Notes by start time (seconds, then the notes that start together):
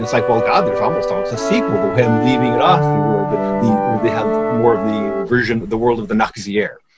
0.00 B3 F#4 B4 D5
0.67 G4
1.30 C#4 E4 A4 E5
1.98 D4 F#5
2.65 D3
3.29 G3 B4 E5
3.66 G5
3.95 A3 A4 E5
4.62 C#4
4.98 G4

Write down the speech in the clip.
It's like, well, God, there's almost always a sequel to him leaving it off, where the, the where they have more of the version, the world of the Noxier.